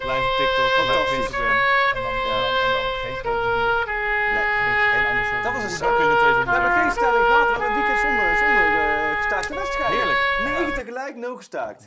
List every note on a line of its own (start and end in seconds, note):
0.00 1.29 C5
1.32 1.94 C#5
1.94 3.23 C5
3.24 3.86 A#4
3.86 5.80 G#4
5.81 6.45 A#4
6.45 6.94 F4
6.96 7.59 A#4
7.59 9.51 G#4
9.51 10.80 C#5